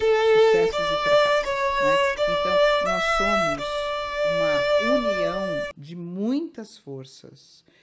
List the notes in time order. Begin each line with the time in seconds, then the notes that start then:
0.00 A4
0.72 D5
1.44 C#5
2.17 D5
2.85 E5
3.58 D5